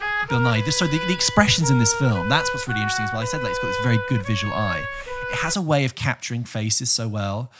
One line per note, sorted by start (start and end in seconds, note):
0.00 0.26 G#4
0.28 0.53 A#4
0.53 1.60 B4
1.61 2.14 A#4
2.14 2.67 B4
2.67 3.19 F#4
3.19 4.24 B4
4.24 5.03 C#5
5.06 5.55 B4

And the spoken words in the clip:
Bill Nighy. So the, the expressions in this film, that's what's really interesting as well. I said like it's got this very good visual eye. It has a way of capturing faces so well.